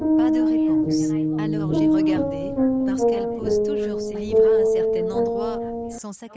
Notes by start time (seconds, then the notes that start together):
0.00 D#4
0.83 D#3
1.72 D#4
2.15 C#4
2.55 C4
2.98 A#3
3.43 G#3
4.31 A3
5.13 A#3